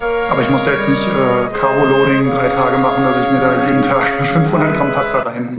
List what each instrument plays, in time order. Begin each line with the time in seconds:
0.00 bassoon A#3, clarinet A#4, oboe C#5, flute F5
0.37 bassoon G#3
0.75 bassoon G3, flute D#5
1.50 bassoon G#3, clarinet G#4, oboe C5
2.22 bassoon C#3, oboe C#5, flute F5
3.00 bassoon C#4
4.50 bassoon G#3, oboe B4, flute E5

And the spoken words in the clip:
Aber ich muss da jetzt nicht äh, Carbo-Loading drei Tage machen, dass ich mir da jeden Tag 500 Gramm Pasta rein.